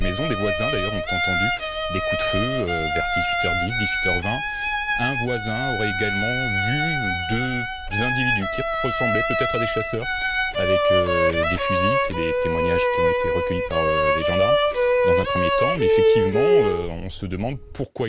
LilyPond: \new Staff \with { instrumentName = "violin" } { \time 4/4 \tempo 4 = 114 dis''2 f''4 dis''4~ | dis''4 f''2 fis''4 | gis''2 fis''2~ | fis''2. gis''4 |
e''2. fis''4 | d''4 cis''8 d''16 e''16 cis''4 b'4~ | b'2 cis''4 d''4 | b'4 cis''4 a'4 gis'4 | }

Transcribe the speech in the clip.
maisons. Des voisins d'ailleurs ont entendu des coups de feu vers 18h10, 18h20. Un voisin aurait également vu deux individus qui ressemblaient peut-être à des chasseurs avec euh, des fusils. C'est des témoignages qui ont été recueillis par euh, les gendarmes dans un premier temps. Mais effectivement, euh, on se demande pourquoi